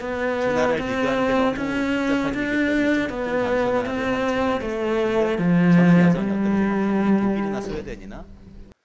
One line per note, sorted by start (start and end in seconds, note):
0.00 0.77 B3
0.77 1.54 C4
1.56 2.33 C#4
2.34 3.09 D4
3.09 3.85 B3
3.85 4.61 C4
4.61 5.38 A3
5.38 6.15 F3
6.17 7.71 G3